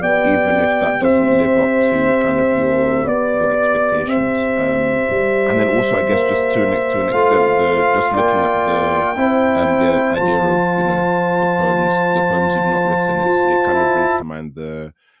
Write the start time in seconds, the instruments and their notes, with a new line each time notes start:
0.00 tuba B3, trombone G4, horn D5, trumpet G5
1.00 tuba C4, horn C5, trumpet E5
3.04 tuba B3, horn D5, trumpet D5
4.06 tuba C4, horn C5, trumpet E5
5.10 tuba G3
6.09 tuba A#3
7.11 tuba A3, trombone F4, trumpet F5
8.12 tuba A#3, horn D5, trumpet G5
9.16 tuba C4, trombone E4, horn C5
10.14 trombone F4, trumpet A5
10.21 tuba F3
13.24 tuba F4
13.72 trombone E4